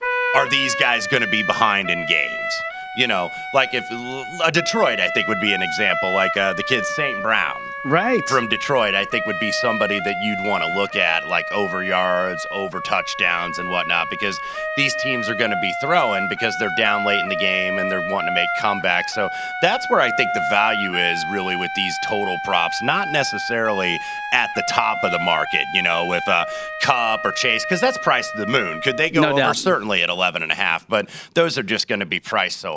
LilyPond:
\new Staff \with { instrumentName = "trumpet" } { \time 4/4 \tempo 4 = 66 b'8 cis''8 d''4 e''4 fis''4~ | fis''4 e''4 fis''8 e''8 d''4 | cis''2 dis''4 f''4 | dis''2 cis''2 |
dis''4 f''4 fis''8 f''8 dis''4 | f''8 fis''16 gis''16 fis''4 f''4 g''4~ | g''2 gis''4 f''4 | g''4 dis''2. | }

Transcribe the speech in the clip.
are these guys going to be behind in games? You know, like if uh, Detroit, I think would be an example. Like uh, the kid St. Brown, right from Detroit, I think would be somebody that you'd want to look at, like over yards, over touchdowns, and whatnot, because these teams are going to be throwing because they're down late in the game and they're wanting to make comebacks. So that's where I think the value is really with these total props, not necessarily at the top of the market. You know, with a uh, Kupp or Chase, because that's priced to the moon. Could they go no over? Doubt. Certainly at 11 and a half, but those are just going to be priced so